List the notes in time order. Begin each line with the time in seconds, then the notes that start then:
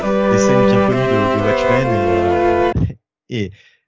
0.00 G3 G4 B4 D5
0.89 C4 C5 E5
1.39 B3
1.82 A3 F4 F5
2.29 B4